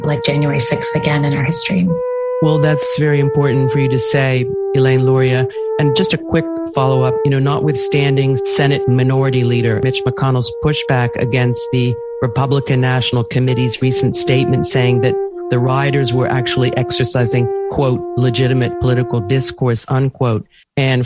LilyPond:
\new Staff \with { instrumentName = "horn" } { \time 4/4 \tempo 4 = 98 ais'2. b'4~ | b'4 a'2 g'4~ | g'4 a'4 e'4 a'4 | g'1~ |
g'4 ais'2.~ | ais'2 a'8 g'8 f'4 | g'4 f'2. | g'4 f'2. | }